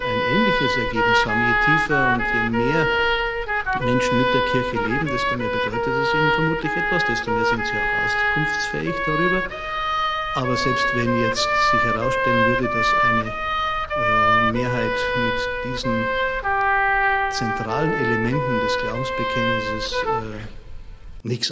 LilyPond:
\new Staff \with { instrumentName = "oboe" } { \time 4/4 \tempo 4 = 95 b'4. ais'8 gis'4 fis'8 gis'8 | ais'4. gis'16 fis'16 b'4. ais'16 gis'16 | cis''8 b'8 ais'4. gis'4 ais'8 | gis'2 cis''4 dis''4~ |
dis''8 cis''4 c''8 d''4 c''4 | d''4 dis''4 d''4 b'4~ | b'4 c''4 g'2 | a'4 b'4 c''4. b'16 a'16 | }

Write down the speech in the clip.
ein ähnliches Ergebnis haben. Je tiefer und je mehr Menschen mit der Kirche leben, desto mehr bedeutet es ihnen vermutlich etwas, desto mehr sind sie auch auskunftsfähig darüber. Aber selbst wenn jetzt sich herausstellen würde, dass eine äh, Mehrheit mit diesen zentralen Elementen des Glaubensbekenntnisses äh, nichts